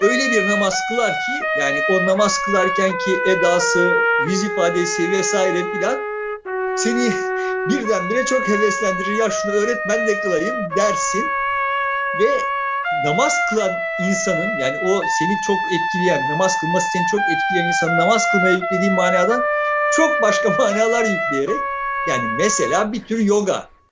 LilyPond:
\new Staff \with { instrumentName = "trumpet" } { \time 4/4 \tempo 4 = 84 dis''4 fis''4 dis''4 cis''4 | b'4 ais'4 gis'2~ | gis'4 fis'2 cis''4~ | cis''4 dis''2 cis''4~ |
cis''2 f''4 e''4~ | e''4 a''2. | g''4 f''4 e''4 d''4~ | d''4 e''4 cis''2 | }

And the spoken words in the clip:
öyle bir namaz kılar ki yani o namaz kılarken ki edası, yüz ifadesi vesaire filan seni birdenbire çok heveslendirir. Ya şunu öğret ben de kılayım dersin. Ve namaz kılan insanın yani o seni çok etkileyen, namaz kılması seni çok etkileyen insanın namaz kılmaya yüklediği manadan çok başka manalar yükleyerek yani mesela bir tür yoga,